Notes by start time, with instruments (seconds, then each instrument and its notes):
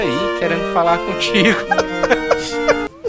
0.00 bassoon A#3, clarinet F4, viola A#4, violin D5
0.41 bassoon G3, clarinet G4, violin D#5
0.80 bassoon A3, clarinet F4, viola C5, violin F5
1.06 violin D#5
1.24 bassoon A#3, viola A#4, violin D5
1.45 bassoon G#3
1.66 bassoon F#3, clarinet D#4, violin D#5
1.87 bassoon F3, violin F5
2.09 bassoon D#3, violin F#5
2.48 bassoon A#3, clarinet D4, violin F5
2.71 viola G#4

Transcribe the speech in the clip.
aí querendo falar contigo.